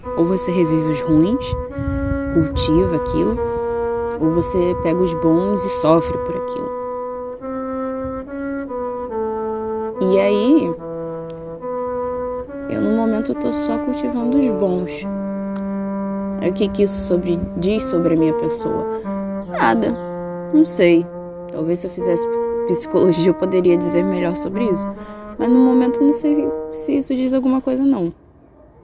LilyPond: \new Staff \with { instrumentName = "bassoon" } { \time 4/4 \tempo 4 = 71 b2 cis'4 b4 | ais4 b2.~ | b8. c'4 cis'8 b8 a4 b16~ | b8. e4 b4 cis'4 d'16~ |
d'8. d4 g2~ g16~ | g4 c'8 ais8 a8 g8 f4~ | f2 ais4 dis'4 | d'4 g8 gis8 ais4 dis4 | }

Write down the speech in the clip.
Ou você revive os ruins, cultiva aquilo, ou você pega os bons e sofre por aquilo. E aí, eu no momento tô só cultivando os bons. Aí o que que isso sobre, diz sobre a minha pessoa? Nada. Não sei. Talvez se eu fizesse psicologia eu poderia dizer melhor sobre isso. Mas no momento não sei se isso diz alguma coisa não.